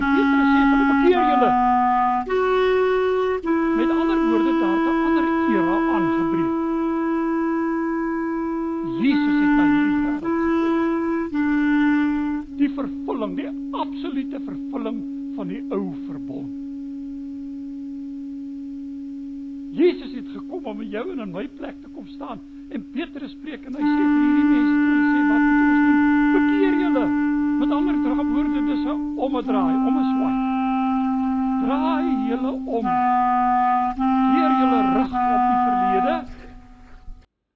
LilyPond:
\new Staff \with { instrumentName = "clarinet" } { \time 4/4 \tempo 4 = 53 cis'4 b4 fis'4 e'4~ | e'1 | d'4 e'4 d'4 cis'4~ | cis'1~ |
cis'1~ | cis'4 d'2.~ | d'2 c'2~ | c'4 b4 c'4 b4 | }